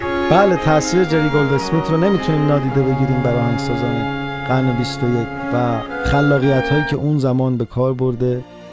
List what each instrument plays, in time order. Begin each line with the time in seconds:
0.00 double bass C#4, viola F4, flute G#4, oboe C#5
0.55 double bass C4, viola D#4, oboe D#5
0.83 oboe F5
1.06 double bass A#3, viola C#4, flute A#4
1.32 double bass G#3
1.59 double bass F#3, oboe D#5
2.15 double bass G#3, viola C4, flute G#4
2.68 double bass C#3, viola C#4, oboe F5
5.36 double bass C#4
5.66 oboe D#5
5.88 double bass B3, oboe F5
6.41 double bass A#3, flute A#4, oboe G5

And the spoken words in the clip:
بله تاثیر جری گولد اسمیت رو نمی‌تونیم نادیده بگیریم بر آهنگسازان قرن 21 و خلاقیت هایی که اون زمان به کار برده.